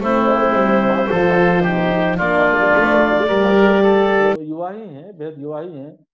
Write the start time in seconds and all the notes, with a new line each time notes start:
0.00 A3 C4 E4 C5
0.53 G3
1.09 F3 F4 A4
1.62 D#4 G4
2.17 A#3 D4 F4 D5
2.75 A3
3.27 G3 G4 A#4
3.83 A4